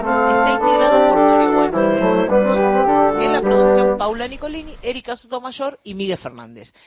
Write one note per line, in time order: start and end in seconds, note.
0.00 0.57 A3
0.00 0.59 C4
0.00 0.89 A4
0.00 0.59 F5
0.59 0.87 B3
0.59 1.72 D4
0.59 1.13 D5
0.90 1.14 C4
0.90 1.42 G4
1.13 1.71 D4
1.13 1.69 A4
1.42 1.71 F#4
1.71 1.99 E3
1.71 1.99 G3
1.71 2.28 E4
1.71 2.29 C5
1.99 2.27 F#3
1.99 2.27 A3
2.28 2.85 G3
2.28 2.43 B3
2.28 2.54 D4
2.28 2.86 B4
2.43 2.57 C4
2.54 2.72 B3
2.54 3.11 G4
2.72 2.86 C4
2.85 3.42 D3
2.85 3.14 D4
2.85 3.40 A4
3.13 3.42 A3
3.13 3.41 F#4
3.40 3.98 G3
3.40 3.99 B3
3.40 4.00 D4
3.40 3.97 G4